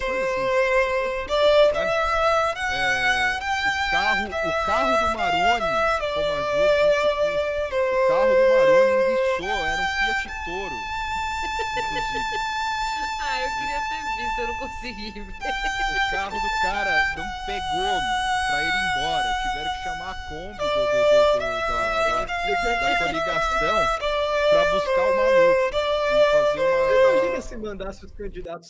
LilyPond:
\new Staff \with { instrumentName = "violin" } { \time 4/4 \tempo 4 = 70 c''4. d''8 e''4 fis''4 | g''4 e''4 f''8 e''8 d''4~ | d''4 c''2 g''4 | a''1~ |
a''2 g''4 a''8 g''8 | fis''1 | d''4 e''4 f''4 e''4 | d''4 c''4 d''4 c''4 | }